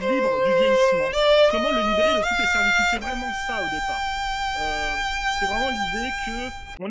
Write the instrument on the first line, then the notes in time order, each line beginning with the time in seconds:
violin
0.00 C5
1.12 D5
1.50 D#5
2.22 F5
3.01 G5